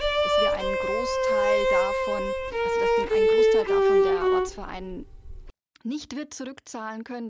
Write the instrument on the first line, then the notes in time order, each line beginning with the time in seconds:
violin
0.00 D5
0.59 C5
2.51 A#4
3.09 A4
3.66 G4
4.19 F#4